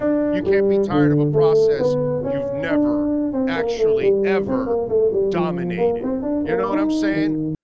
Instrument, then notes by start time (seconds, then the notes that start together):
tuba
0.00 D4
0.44 G3
0.90 D3
1.32 A3
1.78 B3
2.23 C#4
2.67 D4
3.32 C4
3.56 A#3
3.77 A3
4.01 G3
4.47 C4
4.66 A#3
4.88 A3
5.12 G3
5.34 F3
5.77 A#3
6.02 C4
6.22 D4
6.48 A#3
6.70 D#4
7.12 D#3